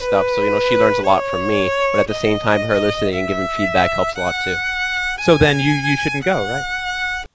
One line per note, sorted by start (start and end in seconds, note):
0.00 1.03 B4
1.03 2.07 C#5
2.07 3.11 D#5
3.12 4.14 E5
4.14 5.17 F#5
5.17 6.21 G#5
6.21 7.25 F#5